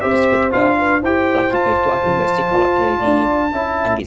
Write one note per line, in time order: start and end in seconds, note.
0.00 0.53 C4
0.00 0.50 G4
0.00 0.77 C5
0.00 0.50 E5
0.50 1.02 D4
0.50 1.00 F4
0.50 1.02 F5
0.78 1.00 B4
1.00 1.52 E4
1.00 1.50 G4
1.00 2.98 C5
1.00 1.53 G5
1.50 3.50 F4
1.50 2.02 F4
1.50 4.00 A5
2.03 2.51 F3
2.51 3.01 F4
2.98 3.52 D4
2.98 3.48 D5
3.52 4.00 C#4
3.52 4.00 E4
3.52 4.00 E5